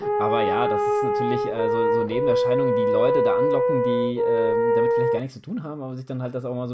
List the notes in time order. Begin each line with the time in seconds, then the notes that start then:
0.00 G#4
1.55 A#4
2.10 B4
4.16 A#4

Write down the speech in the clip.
Aber ja, das ist natürlich äh, so, so Nebenerscheinungen, die Leute da anlocken, die ähm, damit vielleicht gar nichts zu tun haben, aber sich dann halt das auch mal so